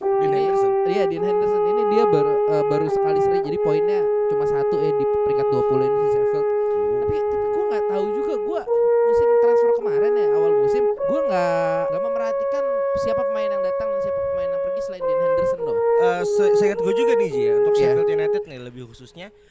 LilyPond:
\new Staff \with { instrumentName = "horn" } { \time 4/4 \tempo 4 = 104 g'2 gis'2~ | gis'4 g'4 gis'2~ | gis'1~ | gis'2. ais'4~ |
ais'4 gis'2 cis''4~ | cis''1~ | cis''2 c''4 ais'4 | gis'4 ais'4 gis'2 | }